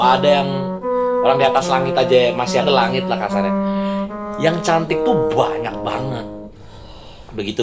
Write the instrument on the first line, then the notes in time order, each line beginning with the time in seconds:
bassoon
0.00 F#3
0.80 B3
1.60 F3
2.45 F#3
3.28 G3
4.07 G#3
4.86 D#3
5.69 G#2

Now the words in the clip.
ada yang orang di atas langit aja masih ada langit lah kasarnya. Yang cantik tuh banyak banget. Begitu